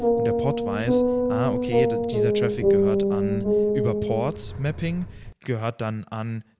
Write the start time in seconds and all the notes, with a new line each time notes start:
0.00 A#3
0.87 B3
1.71 A#3
2.12 G#3
2.61 G3
3.43 G#3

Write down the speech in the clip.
Und der Pod weiß, ah, okay, dieser Traffic gehört an über Ports Mapping, gehört dann an